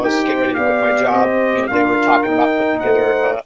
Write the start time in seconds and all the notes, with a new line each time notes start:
0.00 D#4 G4 A#4 G5
0.25 C5
0.54 B3 D5 F5
1.11 C4 C5 D#5
1.67 D4 F4 A#4 F5
2.23 D#4 G5
2.79 A3 C5 F#5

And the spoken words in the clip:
was getting ready to quit my job, you know, they were talking about putting together a,